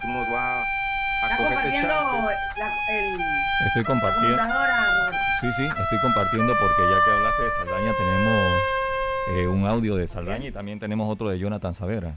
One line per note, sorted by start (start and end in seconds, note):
0.00 2.55 G5
2.55 3.18 G#5
3.18 3.82 G5
3.83 4.47 E5
4.48 5.11 F5
5.11 5.42 G5
5.42 5.74 F5
5.74 6.38 E5
6.38 7.65 D5
7.66 9.57 C5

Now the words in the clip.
Tú no vas a, a compartiendo la, el, estoy compartiendo. computadora, Sí, sí, estoy compartiendo porque ya que hablaste de Saldaña tenemos eh, un audio de Saldaña y también tenemos otro de Jonathan Saavedra.